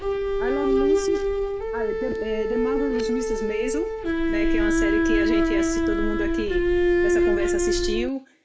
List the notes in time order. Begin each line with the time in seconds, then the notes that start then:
0.00 G4
1.60 A4
4.04 E4
6.48 F4